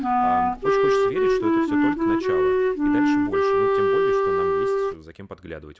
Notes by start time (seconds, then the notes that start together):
0.00 B3
0.62 G4
1.12 F#4
1.39 E4
1.67 D4
1.95 E4
2.20 F#4
2.75 D4
3.29 G4